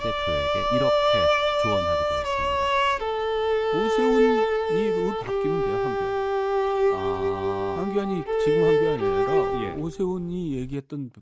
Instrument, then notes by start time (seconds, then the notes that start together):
violin
0.00 D5
2.24 C#5
2.99 A4
5.26 G4
8.25 A4
8.99 G4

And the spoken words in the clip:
대표에게 이렇게 조언하기도 했습니다. 오세훈이 룰 바뀌면 돼요, 황교안이. 아. 황교안이 지금 황교안이 아니라 예. 오세훈이 얘기했던